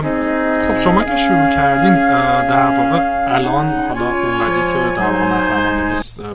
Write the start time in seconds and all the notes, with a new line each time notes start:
0.00 C4 D#4 G#4 D#5
1.05 C#4 F5
3.39 D#4 F#5
3.93 F4 C#5 G#5
4.46 F3
4.97 F#3 D#4 C5
5.51 G#3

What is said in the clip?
خب شما که شروع کردین در واقع الان حالا اونقدی که در واقع محرمانه نیست